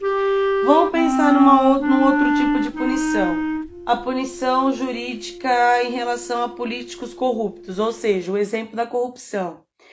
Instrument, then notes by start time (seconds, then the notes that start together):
clarinet
0.00 G4
0.92 C4
1.79 D4
2.73 D#4
3.63 F4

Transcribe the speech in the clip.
Vamos pensar numa, num outro tipo de punição. A punição jurídica em relação a políticos corruptos, ou seja, o exemplo da corrupção.